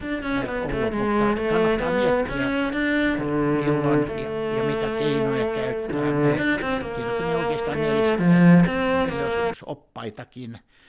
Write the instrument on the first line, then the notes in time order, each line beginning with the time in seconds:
cello
0.00 D4
0.23 C#4
0.45 B3
0.71 A3
0.92 G#3
1.37 A3
1.79 B3
2.29 C#4
2.73 D4
3.17 D3
4.07 A3
5.91 D3
6.37 D4
6.61 C4
6.81 A#3
7.74 A3
8.18 F3
8.66 C4
9.08 A#3